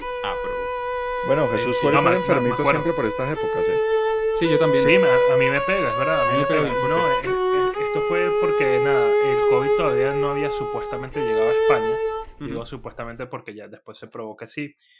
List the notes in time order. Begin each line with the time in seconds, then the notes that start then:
0.00 B4
3.35 A4
4.43 B4
5.54 C#5
6.68 B4
7.25 F#4
7.73 G#4
11.13 A4